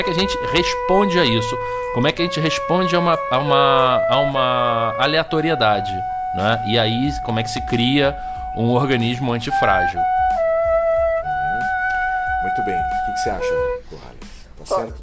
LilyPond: \new Staff \with { instrumentName = "flute" } { \time 4/4 \tempo 4 = 139 b'1~ | b'4 cis''2. | b'4 e''4 cis''2 | fis''1~ |
fis''1~ | fis''2 g''4 fis''4 | e''2 fis''2~ | fis''2. b'4 | }